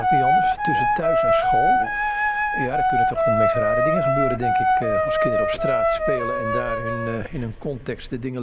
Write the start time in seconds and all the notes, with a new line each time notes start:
0.00 F#5
0.57 G#5
1.01 E5
1.41 F#5
1.83 G#5
2.70 F#5
3.14 E5
3.53 D#5
3.94 E5
4.40 F#5
4.81 D#5
5.57 E5
5.98 D#5
6.17 C#5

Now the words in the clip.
ook niet anders, tussen thuis en school. Ja. Ja, er kunnen toch de meest rare dingen gebeuren, denk ik. Eh, als kinderen op straat spelen en daar hun, eh, in een context de dingen